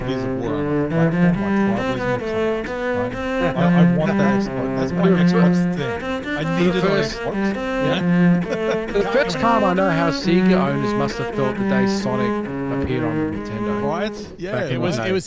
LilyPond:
\new Staff \with { instrumentName = "cello" } { \time 4/4 \tempo 4 = 135 c4 d4 e8 f8 g4 | c'8 b8 a4 b4 c'4 | f4 g4 c4 f4~ | f4 ais8 c'8 d'8 c'8 ais8 a8 |
ais8 g8 c'4 f4 a4 | ais4 c'4 cis'4 fis4 | gis4 ais8 gis8 g4 gis4 | cis4 dis4 gis2 | }